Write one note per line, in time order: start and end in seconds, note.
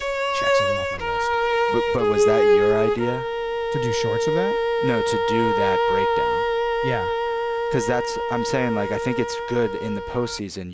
0.00 0.98 C#5
0.99 1.98 A#4
1.98 2.97 G#4
2.98 10.39 A#4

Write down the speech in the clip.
check something off my list. But but was that your idea? To do shorts of that? No, to do that breakdown. Yeah, Because that's I'm saying like I think it's good in the postseason.